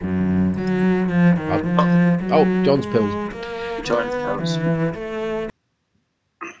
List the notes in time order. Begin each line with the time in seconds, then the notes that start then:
0.02 F#2
0.57 F#3
1.09 F3
1.36 D#3
1.64 F3
2.20 F#3
2.76 G#3
3.31 A#3
3.84 B3
4.39 E3
4.94 A3